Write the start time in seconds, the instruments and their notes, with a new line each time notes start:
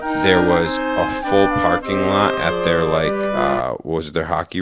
0.00 clarinet D#4, bassoon D#4, oboe A#4, flute G5
0.32 bassoon D4
0.63 bassoon C4, oboe C5, flute G#5
1.22 bassoon B3, clarinet D4, oboe D5, flute G5
1.50 flute F5
1.81 bassoon C4, clarinet G4, oboe C5, flute D#5
2.41 bassoon F3, clarinet G#4, flute D5
3.02 bassoon G3, clarinet G4, oboe B4
3.32 clarinet F4